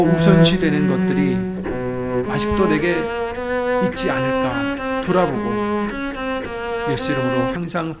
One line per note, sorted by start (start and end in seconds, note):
0.04 0.52 E3
0.52 1.64 F#3
1.70 2.24 B2
2.24 2.79 G#3
2.79 3.35 A#3
3.35 3.91 B3
3.95 4.51 C4
4.51 4.77 C#4
4.77 5.05 C4
5.06 5.33 A#3
5.33 5.89 G#3
5.90 6.14 C#4
6.14 6.42 C4
6.44 6.98 A#3
6.98 7.54 C4